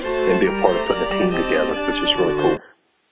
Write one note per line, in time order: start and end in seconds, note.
0.00 0.46 A3
0.00 0.41 F#4
0.00 0.43 C5
0.00 0.45 A5
0.41 0.66 G3
0.41 2.12 G4
0.41 0.65 A#4
0.41 1.30 A#5
0.65 0.87 A3
0.65 0.86 C5
0.87 1.09 A#3
0.87 1.30 D5
1.10 1.31 G3
1.30 1.73 C4
1.30 1.72 D#5
1.30 2.57 A5
1.72 2.15 D4
1.72 2.36 D5
2.14 2.57 D3
2.14 2.57 F#4
2.37 2.57 C5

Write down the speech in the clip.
and be a part of putting a team together, which is really cool.